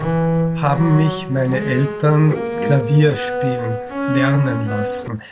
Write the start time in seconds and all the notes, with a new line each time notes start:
0.00 E3
0.76 F#3
1.53 G#3
2.34 A#3
3.12 B3
3.89 C#4
4.66 B3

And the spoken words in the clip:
haben mich meine Eltern mhm. Klavier spielen lernen lassen.